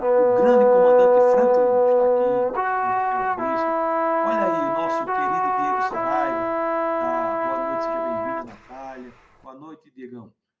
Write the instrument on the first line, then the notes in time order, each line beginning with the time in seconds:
trombone
0.00 B3
2.56 F#4
3.38 E4
5.07 F#4
5.93 E4